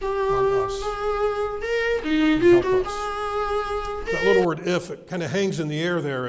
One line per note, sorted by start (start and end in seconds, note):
0.01 0.81 G4
0.81 1.62 G#4
1.62 2.02 A#4
2.04 2.40 D#4
2.40 2.61 F4
2.62 2.82 F#4
2.84 4.06 G#4
4.07 4.45 A#4